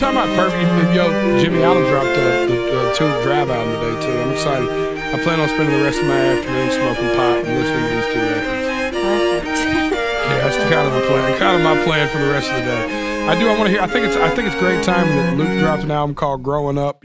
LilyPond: <<
  \new Staff \with { instrumentName = "violin" } { \time 4/4 \tempo 4 = 121 dis''4 d''2 c''4 | f''4 d''2 dis''4~ | dis''2 g''4. gis''8 | ais''4 gis''2 g''4~ |
g''4. gis''8 ais''4 g''4 | f''4 g''4 dis''4 f''4 | g''2 gis''2 | f''4 fis''4 gis''4 fis''4 | }
  \new Staff \with { instrumentName = "violin" } { \time 4/4 c''2 b'4 g'4 | c''4 ais'2.~ | ais'4 g'4 ais'2~ | ais'4 c''4 d''4 ais'4~ |
ais'4 c''4 d''4 ais'8 dis''8 | d''2 c''4 ais'4~ | ais'4 dis''8 cis''8 c''2 | gis'4 ais'4 b'4 ais'4 | }
  \new Staff \with { instrumentName = "viola" } { \time 4/4 dis'4 gis'4 g'8 f'8 dis'4 | f'4. g'8 gis'8 f'8 g'4~ | g'2 dis'2 | f'4 dis'4 f'4 dis'4~ |
dis'2 f'4 dis'4 | ais'8 gis'8 g'2 f'4 | dis'1 | cis'1 | }
  \new Staff \with { instrumentName = "cello" } { \time 4/4 gis8 g8 f4 g4 c4 | a4 ais2 dis4~ | dis2. dis'4 | d'4 c'4 ais4 dis4 |
dis'8 d'8 c'4 ais4 dis'4 | ais4 b4 c'4 d'4 | dis'8 d'8 c'8 ais8 gis2 | cis'8 b8 ais8 gis8 fis8 f8 fis4 | }
>>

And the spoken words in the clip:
talking about perfect? Yo, Jimmy Allen dropped uh, the uh, Tulip Drive album today too. I'm excited. I plan on spending the rest of my afternoon smoking pot and listening to these two records. Perfect. Yeah, that's kind of the plan. Kind of my plan for the rest of the day. I do. I want to hear. I think it's. I think it's great timing that Luke dropped an album called "Growing Up."